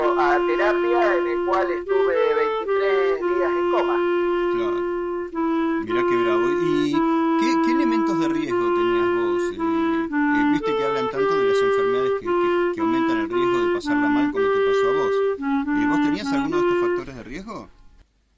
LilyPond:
\new Staff \with { instrumentName = "clarinet" } { \time 4/4 \tempo 4 = 113 f'2.~ f'8 g'8 | a'4 g'4 f'2~ | f'2 e'4 f'4~ | f'4 e'2. |
f'2 e'4 d'4 | a'4 g'2 f'4 | e'4 f'4 d'4 g'4~ | g'4 cis'8 d'4 cis'8 f'4 | }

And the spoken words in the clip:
a terapia, en el cual estuve 23 días en coma. Claro. Mira qué bravo. ¿Y qué, elementos de riesgo tenías vos? Eh, eh, Viste que hablan tanto de las enfermedades que, que aumentan el riesgo de pasarla mal como te pasó a vos. ¿Y ¿Vos tenías alguno de estos factores de riesgo?